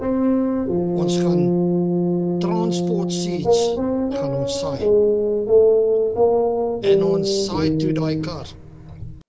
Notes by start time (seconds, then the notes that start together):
0.00 C4
0.68 F3
3.44 A#3
3.76 C4
4.10 C#4
4.79 G#3
5.46 A3
6.15 A#3
6.82 G3
7.53 D#3